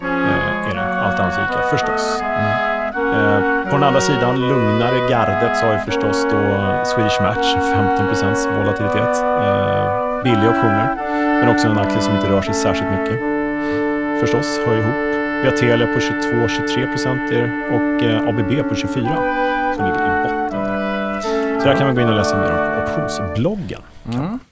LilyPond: <<
  \new Staff \with { instrumentName = "flute" } { \time 4/4 \tempo 4 = 82 cis''2 dis''4 e''4 | fis''2 dis''4 e''4 | cis''4 dis''4 fis''4 cis''4 | d''2 g''4 fis''4 |
e''2 fis''2~ | fis''1~ | fis''2 g''4 fis''4 | e''2 d''2 | }
  \new Staff \with { instrumentName = "oboe" } { \time 4/4 gis'4 fis'2 gis'4 | fis'4 ais'4 b'4 gis'4 | fis'1~ | fis'2 e'4 a'4 |
b'4 a'2.~ | a'1~ | a'2 b'4 fis'4 | b'4 a'8 g'8 fis'2 | }
  \new Staff \with { instrumentName = "clarinet" } { \time 4/4 cis'8 gis8 ais4 b2 | cis'4 fis'2 b4 | cis'4 b4 cis'2 | b2 e'4 d'4~ |
d'4 cis'4 d'2~ | d'1~ | d'1~ | d'4 cis'4 a2 | }
  \new Staff \with { instrumentName = "bassoon" } { \time 4/4 f4 fis4 b8 a8 gis4 | ais4 fis4 b4 gis4 | ais4 b4 ais2 | b2 cis'4 d'4 |
g4 a4 d2~ | d1 | d'4 cis'4 b4 a4 | g4 a4 d2 | }
>>